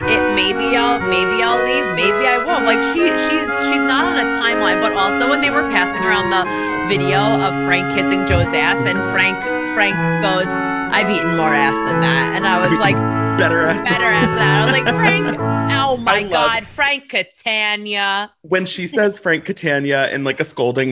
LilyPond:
<<
  \new Staff \with { instrumentName = "trumpet" } { \time 4/4 \tempo 4 = 121 b'4 fis''2 dis''4 | e''4 fis''4 dis''4 f''4 | fis''4 dis''4 f''4 fis''8 f''8 | ais''4 gis''8 fis''8 f''2~ |
f''2 fis''2 | gis''4 fis''4 e''4 cis''4 | b'4 cis''4 a'2 | cis''4 b'2 a'4 | }
  \new Staff \with { instrumentName = "trumpet" } { \time 4/4 fis'4. gis'8 ais'4 b'4~ | b'4 ais'4 gis'2 | ais'4 gis'2 cis''4~ | cis''4 c''4 gis'2~ |
gis'4 ais'2 b'4~ | b'4 a'4 b'4. a'8~ | a'8 gis'8 a'4 e'2 | a'2 gis'4 e'4 | }
  \new Staff \with { instrumentName = "clarinet" } { \time 4/4 dis'4 cis'4 fis'2 | gis'4 cis'4 dis'4 cis'4~ | cis'4 dis'4 cis'2 | fis'8 f'8 dis'4 cis'2~ |
cis'2. dis'4 | e'8 dis'8 cis'4 b8 e'4.~ | e'2 cis'2 | fis'2 e'8 d'8 cis'4 | }
  \new Staff \with { instrumentName = "double bass" } { \time 4/4 b4 ais4 fis4 b4 | gis4 ais4 c'4 cis'4 | ais4 c'4 cis'8 c'8 ais8 gis8 | fis4 gis4 cis2 |
cis'4 ais4 fis4 b4 | e4 fis4 gis4 a4 | e4 a4 a,4. gis8 | fis8 e8 d4 e4 a,4 | }
>>